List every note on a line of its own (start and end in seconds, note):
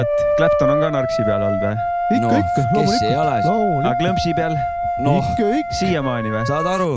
0.00 0.86 D5
0.86 1.71 E5
1.71 6.00 F5
6.00 6.85 C#5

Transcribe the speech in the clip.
vot, Clapton on ka narksi peal olnud või? Ikka noh,, ikka, loomulikult, aga klõmpsi peal noh, siiamaani või? saad aru?